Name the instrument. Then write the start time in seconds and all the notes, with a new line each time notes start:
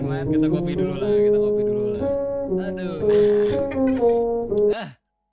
tuba
0.00 C#3
0.25 D#3
0.50 F3
0.75 F#3
1.00 G#3
1.99 C#4
2.48 F#3
3.00 G#3
3.50 C#4
3.74 C4
3.98 A#3
4.49 G#3